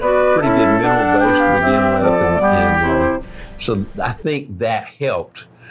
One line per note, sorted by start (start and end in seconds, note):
0.00 0.40 B3
0.00 0.41 F#4
0.00 0.40 B4
0.00 0.41 D5
0.40 0.80 C#4
0.40 0.81 E4
0.40 1.19 A4
0.40 0.81 E5
0.80 1.20 D4
0.80 1.59 D4
0.80 1.19 F#5
1.19 1.61 B3
1.19 1.99 G4
1.19 1.38 G5
1.38 1.58 F5
1.59 2.19 C4
1.59 2.00 C4
1.59 2.00 E5
2.00 2.39 F3
2.00 2.41 A4
2.00 2.80 D5
2.20 2.29 B3
2.31 2.39 A3
2.39 2.79 G3
2.39 2.79 B3
2.39 3.21 G4
2.80 3.21 C3
2.80 3.20 E4
2.80 3.23 C5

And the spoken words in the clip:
pretty good mineral base to begin with, and and uh, so I think that helped.